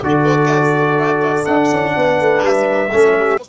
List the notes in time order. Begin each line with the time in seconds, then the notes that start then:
0.00 D3 F#4 A4 D5
1.44 D4 F#5
1.71 C#4
1.95 B3 B4
2.20 A3
2.42 G3 E5
2.91 A3 C#4 A4
3.17 G4